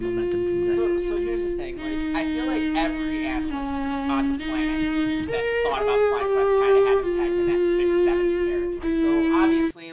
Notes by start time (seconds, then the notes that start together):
0.01 F4
1.77 D#4
3.50 C#4
4.39 D#4
5.28 A#4
5.76 G#4
6.19 G4
7.02 F4
8.82 E4